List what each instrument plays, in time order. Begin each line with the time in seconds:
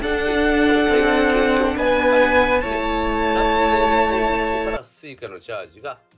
0.00 cello D4, viola D4, violin A4 F#5
0.88 cello C4
1.75 cello B3, violin B4 G#5
2.60 cello A3, viola E4, violin C#5 A5